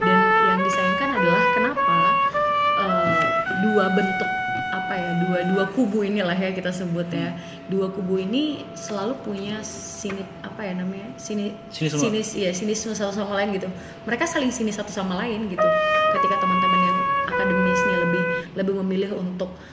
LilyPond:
\new Staff \with { instrumentName = "trumpet" } { \time 4/4 \tempo 4 = 104 a'4 cis''4 b'4 cis''4 | d''4 e''4 fis''2~ | fis''2 e''2~ | e''1~ |
e''1~ | e''1~ | e''2. dis''4 | cis''2 b'2 | }